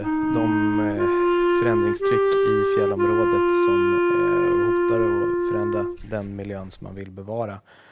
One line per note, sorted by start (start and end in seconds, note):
0.00 0.96 D#4
0.96 1.96 F4
1.99 2.95 G4
2.95 5.95 F4